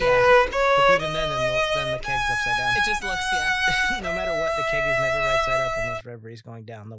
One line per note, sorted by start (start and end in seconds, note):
0.00 0.47 B4
0.51 0.99 C#5
0.99 1.99 D#5
2.03 3.01 G#5
3.01 4.01 F#5
4.03 6.01 E5